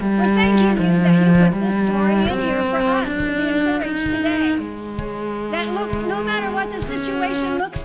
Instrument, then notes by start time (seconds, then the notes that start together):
cello
0.00 G3
0.78 F3
1.52 G3
2.28 C4
3.06 D4
3.83 D#4
4.58 G#3
6.86 C#4